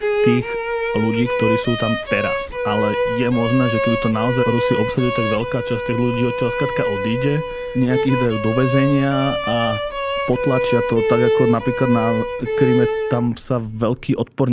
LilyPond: \new Staff \with { instrumentName = "violin" } { \time 4/4 \tempo 4 = 145 gis'4 ais'2 b'4 | dis''4 cis''4 b'2 | cis''2 b'2 | cis''4 b'2.~ |
b'2. a'8 b'8 | cis''2 d''2 | cis''4 b'4. a'4. | b'2 a'2 | }